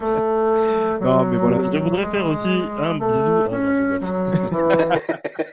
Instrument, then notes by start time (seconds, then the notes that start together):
bassoon
0.00 A3
0.99 F#3
2.00 G#3
2.99 A3
3.50 C#4
4.00 F#3
4.50 E3